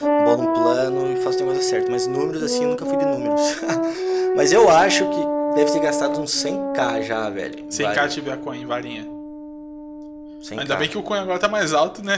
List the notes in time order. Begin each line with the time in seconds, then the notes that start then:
0.01 D4
0.37 E4
0.78 F#4
2.39 B3
2.78 C#4
3.17 D4
3.57 E4
3.94 F#4
4.74 D4
6.32 C#4
7.11 D4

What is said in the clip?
bolo um plano e faço o negócio certo. Mas números, assim, eu nunca fui de números. Mas eu acho que deve ter gastado uns 100k já, velho. Sem cá tiver a coin, varinha. 100K. Ainda bem que o coin agora tá mais alto, né?